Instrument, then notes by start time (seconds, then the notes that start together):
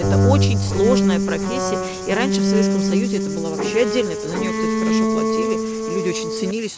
double bass
0.00 G2
0.74 G3
1.44 F#3
2.14 G3
3.61 G#3
4.36 A3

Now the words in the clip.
Это очень сложная профессия. И раньше в Советском Союзе это было вообще отдельно. За нее, кстати, хорошо платили. И люди очень ценились.